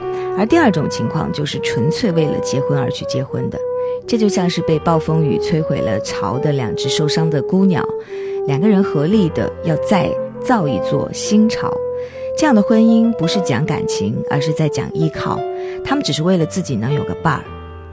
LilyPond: \new Staff \with { instrumentName = "horn" } { \time 4/4 \tempo 4 = 119 fis'4 b'2 ais'4 | b'2 cis''8 ais'8 b'4 | fis'4 b'8 ais'8 gis'4 cis''4 | b'8 a'8 gis'2 a'4 |
g'2 a'8 b'8 c''4~ | c''8 b'8 c''4 b'2 | c''2 b'4 a'4 | b'4 a'8 g'8 fis'2 | }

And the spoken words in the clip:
而第二种情况就是纯粹为了结婚而去结婚的，这就像是被暴风雨摧毁了巢的两只受伤的孤鸟，两个人合力的要再造一座新巢。这样的婚姻不是讲感情，而是在讲依靠。他们只是为了自己能有个伴儿。